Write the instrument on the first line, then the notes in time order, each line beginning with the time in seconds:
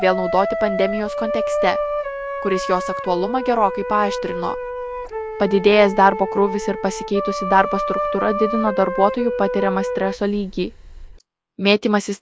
flute
0.00 E5
1.02 D5
2.02 C#5
3.04 B4
5.10 A4
7.13 D5
8.64 C5
9.16 B4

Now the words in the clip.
vėl naudoti pandemijos kontekste, kuris jos aktualumą gerokai paaštrino. Padidėjęs darbo krūvis ir pasikeitusi darbo struktūra didino darbuotojų patiriamą streso lygį. Mėtymasis